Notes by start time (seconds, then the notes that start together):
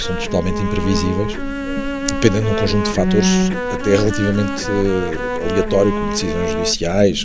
0.00 A#3
0.26 G#3
1.36 C#4
2.42 A3
2.68 G#3
2.97 F#3
3.53 B3
3.80 C#4
4.08 D4
4.34 C#4
4.62 B3
4.85 A#3
5.15 B3
5.41 A3
5.67 G#3
6.20 A3